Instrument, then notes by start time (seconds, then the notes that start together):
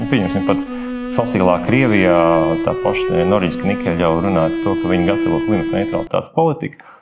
viola
0.00 C#4
0.66 B3
1.66 E4
2.68 F#4
3.38 B3
4.06 E4